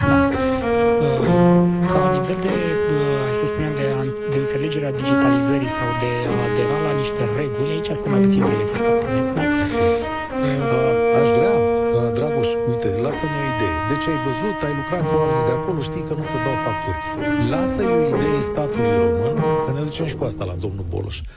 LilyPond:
\new Staff \with { instrumentName = "double bass" } { \time 4/4 \tempo 4 = 96 cis'8 c'8 ais4 f4 fis4 | gis1 | cis'4 dis'4 gis2~ | gis4 g8 gis8 ais8 c'8 d'8 ais8 |
dis'8 c'8 ais2.~ | ais4 dis'2. | dis2 dis'4. d'8 | c'8 ais8 gis4 ais4 dis4 | }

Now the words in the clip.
Da? Uh, ca nivel de, uh, hai să spunem, de, de înțelegere a digitalizării sau de a adera la niște reguli, aici suntem mai puțin pregătiți ca oameni. Da? Uh, uh, aș vrea, uh, Dragoș, uite, lasă-ne o idee. Deci ai văzut, ai lucrat cu oamenii de acolo, știi că nu se dau facturi. Lasă-i o idee statului român Că ne ducem și cu asta la domnul Boloș.